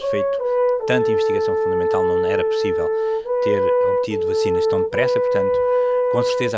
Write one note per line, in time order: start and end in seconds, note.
0.00 0.39 C#5
0.39 0.80 B4
0.80 3.25 A4
3.25 4.07 B4
4.09 4.91 A4
4.91 6.55 B4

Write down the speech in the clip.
feito tanta investigação fundamental, não era possível ter obtido vacinas tão depressa, portanto, com certeza